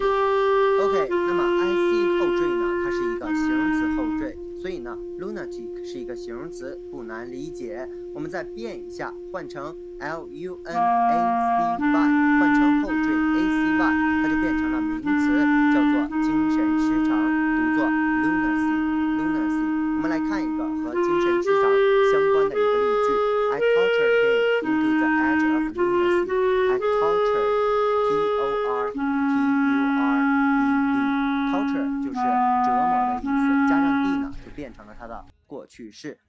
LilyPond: \new Staff \with { instrumentName = "clarinet" } { \time 4/4 \tempo 4 = 56 g'4 f'2 dis'4 | f'1~ | f'2 ais4 d'4 | dis'2 d'4 dis'4~ |
dis'2.~ dis'8 f'8 | g'4 gis'4 ais'4 dis'4 | f'8 fis'8 gis'2 cis'4~ | cis'2 b4 cis'4 | }